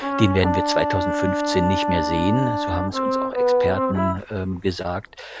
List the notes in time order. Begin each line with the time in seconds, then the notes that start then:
0.00 C#4
0.43 D4
2.92 C4
3.32 B3
3.74 C4
3.95 E4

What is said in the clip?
den werden wir 2015 nicht mehr sehen. So haben es uns auch Experten ähm, gesagt.